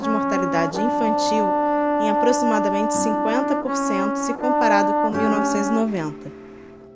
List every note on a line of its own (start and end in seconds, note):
0.00 0.73 C#4
0.75 3.65 D4
3.65 4.38 C#4
4.39 5.12 D4
5.12 5.85 C#4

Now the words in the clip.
de mortalidade infantil em aproximadamente 50% se comparado com 1990.